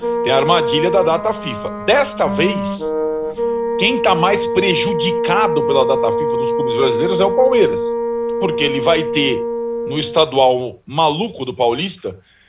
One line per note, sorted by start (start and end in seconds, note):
0.00 1.10 A#3
1.10 2.21 G#3
2.23 2.78 G3
2.78 3.33 D#3
3.34 10.26 A#3